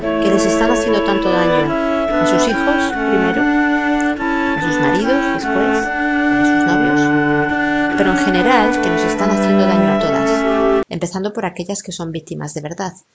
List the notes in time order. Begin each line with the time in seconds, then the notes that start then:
0.00 A3 E4 C#5
0.84 E4 A4
1.22 B3 D5
1.66 C#4 E5
2.08 B3 D4
2.47 C#4 E4 G5
2.89 A3 C#4 F#5
3.34 D4
4.16 C#4 E4 A5
4.59 B3 D4
4.99 C#4 E4 G5
5.40 A3 C#4 F#5
5.83 D4
6.69 D3
7.49 D4
7.93 C#4
8.35 B3 B4
8.75 A3
9.17 G3 E5
10.00 A3 C#4 A4
10.44 G4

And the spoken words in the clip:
Que les están haciendo tanto daño a sus hijos primero, a sus maridos después, o a sus novios, pero en general que nos están haciendo daño a todas, empezando por aquellas que son víctimas de verdad.